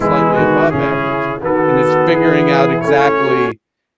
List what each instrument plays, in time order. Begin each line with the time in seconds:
0.00 tuba E3, trombone G#3, horn B3, trumpet E4
0.34 tuba D#3, trumpet F#4
0.69 tuba C#3, trombone C#4, horn E4, trumpet G#4
1.41 tuba D#3, trombone B3, horn F#4, trumpet A4
2.11 tuba E3, horn E4, trumpet G#4
2.81 tuba A3, trombone C#4, trumpet C#5
3.18 horn F#4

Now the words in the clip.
slightly above average. And it's figuring out exactly,